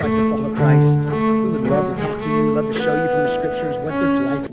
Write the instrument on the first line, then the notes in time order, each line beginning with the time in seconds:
double bass
0.02 A3
0.58 D3
1.10 A3
1.68 F#3
1.96 G#3
2.20 A3
2.78 B3
3.88 C#4